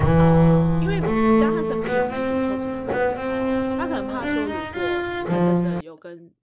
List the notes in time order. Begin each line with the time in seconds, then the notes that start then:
0.00 E3
1.06 A3
1.87 B3
2.10 C4
2.92 B3
3.16 C4
4.22 D4
4.47 D#4
4.73 F4
5.28 F3